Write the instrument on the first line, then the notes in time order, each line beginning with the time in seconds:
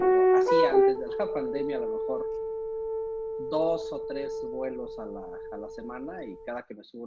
horn
0.00 F#4
0.46 B4
0.72 G4
0.95 A4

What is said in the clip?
así antes de la pandemia, a lo mejor dos o tres vuelos a la, a la semana y cada que me subo a